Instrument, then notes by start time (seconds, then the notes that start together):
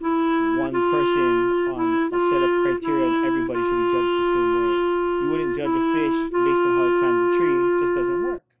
clarinet
0.00 E4
0.70 F4
1.74 E4
2.09 F4
2.80 E4
3.51 F4
5.61 E4
6.30 F4